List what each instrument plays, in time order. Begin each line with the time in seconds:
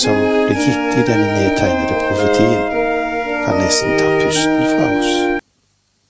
0.00 tuba C4, horn D#4, violin G#4, trumpet G#5
0.53 horn A#3, tuba D4, violin A#4
1.06 tuba D#4, horn D#4, trumpet G5
1.33 tuba D4
1.61 tuba C4, violin C5
1.91 tuba A#3
2.15 tuba G#3, trumpet F5
2.70 tuba A#3, violin A#4
3.24 horn D4
3.51 trumpet D#5
3.78 tuba D#3, horn G4
4.33 tuba D#4, horn D#4, trumpet G5
4.85 tuba D4, horn F4